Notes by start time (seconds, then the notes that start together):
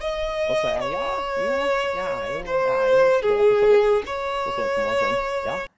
0.00 D#5
0.80 C#5
2.46 C5
3.22 G#4
4.05 C#5